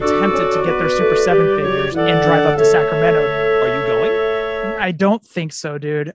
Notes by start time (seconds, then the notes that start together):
0.00 D4 F#4 A4 D5
0.32 C#4
0.64 B3 B4
0.99 A3
1.28 G3 G4
1.61 F#3 C#5
1.91 E3 A4 D5 F#5
2.23 D3
2.56 A3 C#5 E5